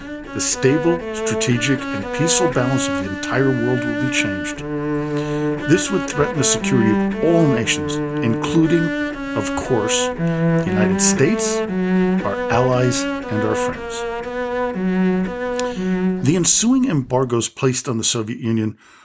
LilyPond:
\new Staff \with { instrumentName = "cello" } { \time 4/4 \tempo 4 = 118 d'8 cis'8 b4 a4 d'8 cis'8 | b4 cis'4 d'2~ | d'4 d2 d'8 cis'8 | b8 a8 g4 a4 d4~ |
d4 d'4 cis'4 b4 | e4 fis8 g8 a4 fis4 | b4 cis'4 b4 ais4 | b4 fis4 b4 fis4 | }